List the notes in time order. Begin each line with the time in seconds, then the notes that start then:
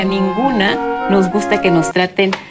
0.00 F3 F4 C5 G#5
0.38 D#4
0.64 A#3 C#4 A#4 F#5
0.97 C4 D#4
1.29 C#4 F4 G#4 F5
1.61 F#4 A#4